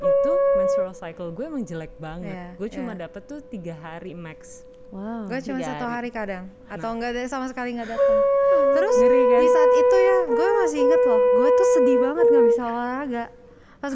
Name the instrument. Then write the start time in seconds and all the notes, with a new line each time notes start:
horn
0.00 C#5
0.92 B4
7.95 C#5
8.87 B4
10.28 A#4
10.75 B4
12.16 A#4